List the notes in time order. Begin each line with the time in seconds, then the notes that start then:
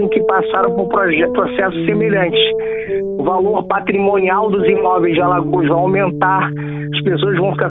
0.00 A3
0.57 A#3
1.16 B3
1.71 E3
2.28 A3
2.87 G3
3.41 F#3
3.98 G3
4.58 A3
5.14 D3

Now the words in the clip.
em que passaram por processos semelhantes. O valor patrimonial dos imóveis de Alagoas vai aumentar, as pessoas vão ficar